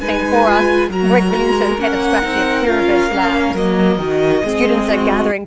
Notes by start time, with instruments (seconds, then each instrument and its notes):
0.00 cello G#3, viola D#4, violin B4 G#5
0.46 viola F4
0.89 cello F#3, viola F#4, violin A#4 A#5
1.36 cello G#3
1.78 cello A#3, viola C#4, violin F#5
2.22 cello C4, viola D#4
2.67 cello C#4, viola F4, violin F5
3.10 cello A#3, viola C#4
3.54 cello F#3, viola A#3, violin D#5
3.97 cello D#3, viola F#4
4.43 cello G#3, viola C4, violin G#4
4.90 violin F#4